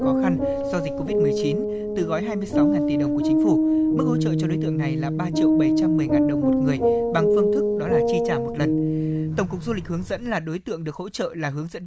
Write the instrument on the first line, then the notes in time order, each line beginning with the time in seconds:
tuba
0.00 C4
0.38 C#4
1.06 G#3
2.52 D4
3.19 D#4
3.91 D#3
5.32 D#4
6.09 D4
6.41 C4
6.80 A#3
7.16 G#3
7.87 A#3
8.57 D#3